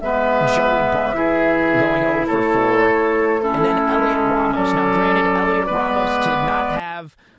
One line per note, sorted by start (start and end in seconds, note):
0.00 1.13 G#3
0.00 1.13 B3
0.00 1.16 B4
0.00 2.26 E5
1.13 2.27 E3
1.13 3.40 E4
1.13 2.26 G#4
2.26 3.97 A3
2.26 3.40 A4
2.26 3.41 C#5
3.41 5.68 C#4
3.41 4.54 E4
3.41 4.54 A4
3.97 4.54 G#3
4.54 5.69 F#3
4.54 5.66 A4
4.54 6.80 D5
5.66 6.80 G#3
5.66 6.80 B3
5.66 6.79 B4